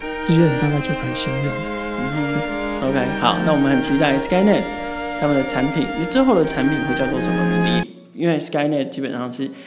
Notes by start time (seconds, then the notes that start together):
0.00 D#4 A#4 G5
0.36 D4
0.70 C4 C5
1.07 A#3
1.43 G#3 F5
2.12 A#3 D4 A#4
2.47 G#3
2.84 G3 D#4 G5
3.23 F3
3.57 D#3
4.27 A#3 D4 F5
6.41 D#3 D#4 G5
7.11 F3 G#4 G#5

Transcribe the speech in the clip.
这些人大概就可以先用。嗯哼，对。OK，好，那我们很期待 SkyNet 他们的产品，你之后的产品会叫做什么名字？也因为 Skynet 基本上是